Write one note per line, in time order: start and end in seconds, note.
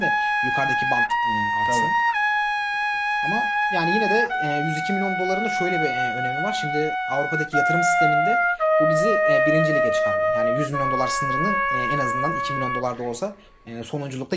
0.00 1.07 G#5
1.09 2.13 A#5
2.13 4.28 G#5
4.29 7.50 F#5
7.52 8.59 F5
8.59 10.72 D#5
10.72 12.86 C#5